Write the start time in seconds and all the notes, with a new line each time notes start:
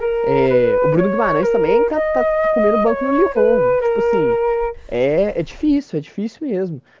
0.00 A#4
0.48 B4
0.97 C#5
1.42 A#4
1.93 D#5
2.86 C#5
3.35 B4
3.81 A#4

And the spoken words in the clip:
É, o Bruno Guimarães também tá, tá comendo banco no Lyon. Tipo assim, é, é difícil, é difícil mesmo.